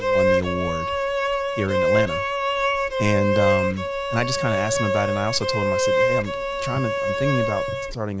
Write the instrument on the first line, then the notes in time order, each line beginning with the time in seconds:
violin
0.00 C5
0.43 C#5
1.67 C5
2.06 C#5
2.89 C5
3.76 C#5
5.40 C5
6.25 C#5